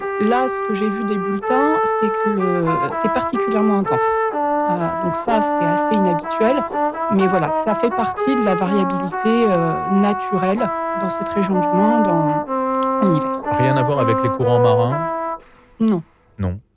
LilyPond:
\new Staff \with { instrumentName = "trombone" } { \time 4/4 \tempo 4 = 125 g'2. a'4~ | a'4 g'8 f'8 e'4 g'4 | a'4 d'4 e'4 d'4~ | d'4 e'4 d'8 e'8 fis'8 dis'8 |
e'8 fis'8 gis'4 cis'4 fis'4~ | fis'2 e'2 | d'2 c'2 | d'4 c'4 b4 e'4 | }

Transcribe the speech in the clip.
Là, ce que j'ai vu des bulletins, c'est que c'est particulièrement intense. Euh, donc ça, c'est assez inhabituel. Mais voilà, ça fait partie de la variabilité euh, naturelle dans cette région du monde en, en, hiver. Rien à voir avec les courants marins? Non. Non.